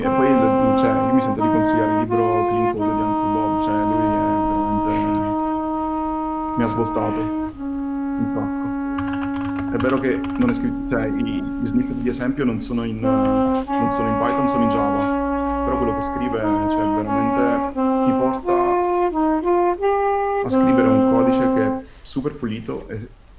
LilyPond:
\new Staff \with { instrumentName = "saxophone" } { \time 4/4 \tempo 4 = 88 c'2 dis'4 f'4 | dis'1~ | dis'2. cis'4~ | cis'1~ |
cis'2. c'4 | cis'1 | dis'4 cis'4 c'4 f'4 | dis'8 f'8 g'4 c'2 | }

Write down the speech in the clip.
E poi cioè, io mi sento di consigliare il libro Clean Code di Uncle Bob, cioè lui è veramente... mi ha svoltato un sacco. È vero che non è scritto, cioè, i, gli snippet di esempio non sono, in, non sono in Python, sono in Java, però quello che scrive, cioè, veramente ti porta a scrivere un codice che è super pulito e